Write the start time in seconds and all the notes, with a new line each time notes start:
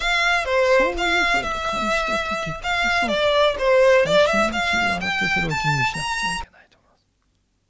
0.00 F5
0.45 C5
0.97 F5
1.42 E5
2.63 F5
3.07 D5
3.58 C5
4.06 D5
4.26 E5
4.52 F5
5.00 G5
5.50 A5
5.93 A#5